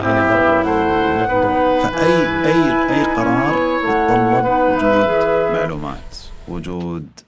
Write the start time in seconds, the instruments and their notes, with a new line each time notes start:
0.00 bassoon C4, clarinet E4, oboe G4, flute E5
0.30 bassoon B3
0.63 bassoon A3, oboe C5, flute F#5
1.27 bassoon B3, clarinet D#4, oboe B4
1.91 bassoon E3, clarinet E4, flute G#5
2.55 bassoon E4
2.86 bassoon D#4
3.17 bassoon C#4, oboe C#5
3.47 bassoon B3
3.81 bassoon A3, flute F#5
4.41 bassoon B3, clarinet D#4, oboe B4
4.76 flute E5
5.05 bassoon E3, clarinet G#4